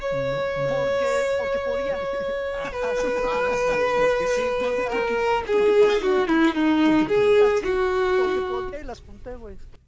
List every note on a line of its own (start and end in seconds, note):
0.00 2.72 C#5
2.72 4.89 B4
4.89 5.43 A#4
5.46 6.01 G#4
6.01 6.27 F#4
6.27 6.54 E4
6.54 7.08 D#4
7.08 7.63 G#4
7.63 8.72 F#4